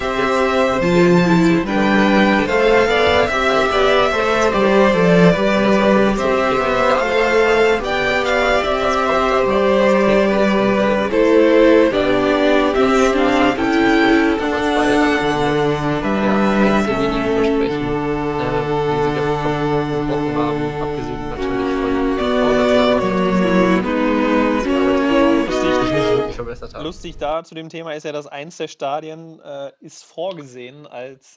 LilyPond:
<<
  \new Staff \with { instrumentName = "violin" } { \time 4/4 \tempo 4 = 73 e''4 a''4 g''4 f''4 | e''4. d''2 e''8~ | e''8 f''4 g''8 f''8 e''4 d''8~ | d''4. c''4 d''4 e''8 |
f''8 g''4 fis''2 e''8~ | e''4. fis''2~ fis''8~ | fis''2. d''4 | cis''4 b'4 cis''4 dis''4 | }
  \new Staff \with { instrumentName = "violin" } { \time 4/4 c''2 b'4 c''8 d''8 | e''8 d''8 c''4. b'4 c''8~ | c''4. d''4. c''4~ | c''8 b'4 a'4 g'4.~ |
g'8 a'2. b'8~ | b'8 a'2.~ a'8~ | a'2 fis'2~ | fis'8 e'8 dis'4 cis'4 fis'8 gis'8 | }
  \new Staff \with { instrumentName = "viola" } { \time 4/4 g'4 f'8 e'8 d'4 a'4 | g'4 a'8 g'8 a'8 g'4.~ | g'8 a'4 g'2~ g'8~ | g'4. e'4 d'4 c'8 |
d'8 e'4 d'2~ d'8~ | d'8 cis'4 d'2~ d'8~ | d'2 cis'4 b4 | ais4 b4 fis'8 e'8 dis'4 | }
  \new Staff \with { instrumentName = "cello" } { \time 4/4 c'4 f4 g4 a8 b8 | c'8 b8 a8 g8 f8 g4 c'8 | b8 a4 b4 c'4 g8~ | g4. a4 b4 c'8~ |
c'8 cis'4 d'4 d4 g8~ | g8 a4 d2~ d8~ | d2 ais4 b4 | fis4 gis4 ais4 b8 ais8 | }
>>